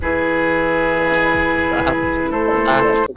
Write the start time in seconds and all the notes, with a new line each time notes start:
0.01 E3 E4 G#4 B4
2.30 A3 A4 C5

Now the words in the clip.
Ya. pegunungan.